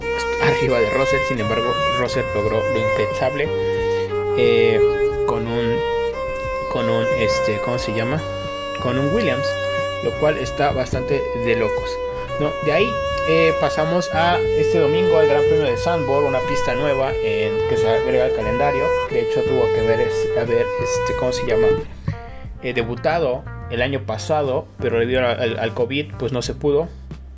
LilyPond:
\new Staff \with { instrumentName = "violin" } { \time 4/4 \tempo 4 = 88 ais'4 c''4 cis''4 c''4~ | c''4 ais'4 gis'2 | ais'4 c''2. | cis''1 |
b'2 cis''2~ | cis''4 a'2 b'4~ | b'4 a'2 b'4 | a'2 b'4. a'8 | }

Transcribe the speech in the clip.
arriba de Russell. Sin embargo, Russell logró lo impensable eh, con un con un este cómo se llama con un Williams lo cual está bastante de locos. No de ahí eh, pasamos a este domingo al Gran Premio de Sandborn una pista nueva en que se agrega al calendario. De hecho tuvo que ver a ver este cómo se llama eh, debutado el año pasado pero debido al, al, COVID pues no se pudo